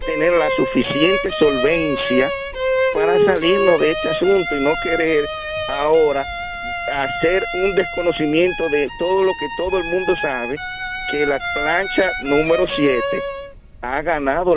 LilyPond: \new Staff \with { instrumentName = "violin" } { \time 4/4 \tempo 4 = 142 c''2 cis''4 dis''4 | cis''2 c''4 gis'4 | cis''4 dis''4 f''2 | dis''2 f''2~ |
f''1 | gis''4 ais''2 gis''4~ | gis''4 fis''2 f''4 | fis''4 f''8 dis''8 cis''2 | }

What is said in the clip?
tener la suficiente solvencia para salirnos de este asunto y no querer ahora hacer un desconocimiento de todo lo que todo el mundo sabe, que la plancha número 7 ha ganado